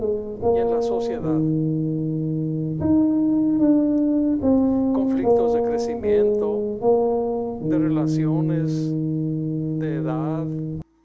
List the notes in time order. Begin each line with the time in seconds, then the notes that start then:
0.00 G#3
0.42 A#3
1.20 D#3
2.80 D#4
3.59 D4
4.41 C4
5.23 A#3
6.01 G#3
6.81 A#3
7.60 D#3